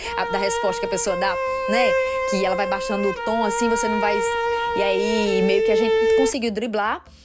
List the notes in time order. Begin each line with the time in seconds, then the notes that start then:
0.03 A#4
1.06 C5
3.16 A#4
5.26 A4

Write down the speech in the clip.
a, da resposta que a pessoa dá, né? Que ela vai baixando o tom assim, você não vai e aí meio que a gente conseguiu driblar